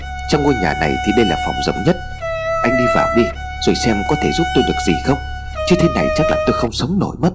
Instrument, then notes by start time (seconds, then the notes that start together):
violin
0.00 F#5
2.20 E5
3.34 F#5
5.56 D#5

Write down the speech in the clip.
Trong ngôi nhà này thì đây là phòng rộng nhất. Anh đi vào đi, Rồi xem có thể giúp tôi được gì không? Chứ thế này chắc là tôi không sống nổi mất.